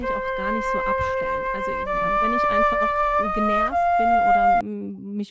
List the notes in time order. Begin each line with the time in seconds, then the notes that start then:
0.02 C5
1.86 D5
3.23 D#5
3.71 F5